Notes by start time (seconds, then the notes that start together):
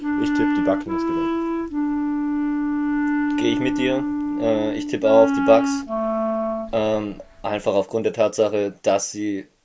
0.00 D4
0.85 E4
1.68 D4
5.00 C#4
5.85 A3